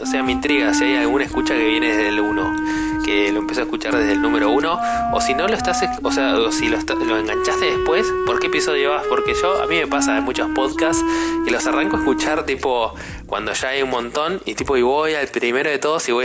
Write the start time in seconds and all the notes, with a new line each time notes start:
0.00 C4
0.43 D4
1.27 D#4
3.85 D4
4.71 A#3
5.55 B3
6.00 C#4
6.41 D#4
6.86 E4
7.27 F#4
8.99 G#4
9.85 C#4
10.30 D#4
10.72 E4
11.56 D#4